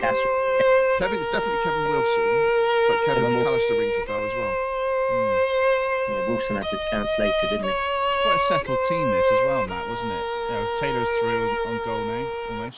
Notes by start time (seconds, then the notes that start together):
0.00 C5
1.00 A#4
4.06 C5
6.62 D#5
7.62 C#5
8.65 C5
9.67 A#4